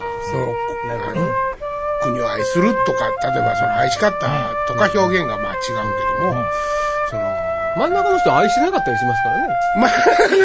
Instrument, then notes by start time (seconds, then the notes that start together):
flute
0.00 A#4
1.14 C5
1.60 D5
2.38 C5
3.17 F5
3.95 D5
5.53 C5
6.31 D5
7.11 E5
7.89 F5
8.71 G5
9.47 F5